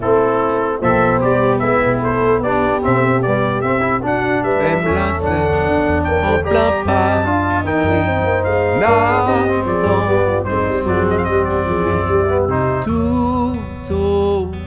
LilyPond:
<<
  \new Staff \with { instrumentName = "trumpet" } { \time 4/4 \tempo 4 = 149 a'2 e''4 d''4 | e''4 c''4 d''4 e''4 | d''4 e''4 fis''4 e''4~ | e''4 fis''2 g''4 |
ais''4 a''2 g''4~ | g''4 f''2 dis''4 | d''2 c''4 d''8 dis''16 f''16 | dis''8 d''2~ d''8 c''4 | }
  \new Staff \with { instrumentName = "horn" } { \time 4/4 e'2 c''2 | b'4 a'4 g'2~ | g'2 fis'4 b'4 | a'2. ais'8 c''8 |
d''4 dis''4 f''4 ais'4 | c''2 ais'8 gis'8 g'4 | gis'4 g'8 f'8 dis'4 gis'4 | g'4 gis'4 g'2 | }
  \new Staff \with { instrumentName = "trombone" } { \time 4/4 c'2 a'4 g'4 | e'2 d'4 c'4 | g4 c'8 e'8 d'2 | cis'4 d'2. |
g'2 f'4 dis'4~ | dis'2 d'4 dis'8 c'8~ | c'4 b4 c'2~ | c'2~ c'8 b8 dis'4 | }
  \new Staff \with { instrumentName = "tuba" } { \time 4/4 a2 f4 g4 | gis4 a4 b4 c'4 | b4 c'4 d'4 g4 | a4 d4 d'4 ais8 a8 |
g4 c'4 d'4 dis'8 d'8 | c'8 ais8 gis4 ais4 c'4 | f4 g4 gis8 g8 f4 | g4 f4 g4 c4 | }
>>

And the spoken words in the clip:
Même la scène en plein Paris n'a dans son lit tout au